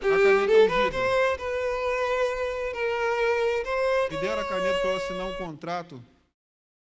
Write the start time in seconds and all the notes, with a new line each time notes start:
0.02 G4
0.47 A4
0.68 B4
0.92 C5
1.38 B4
2.73 A#4
3.64 C5
4.10 C#5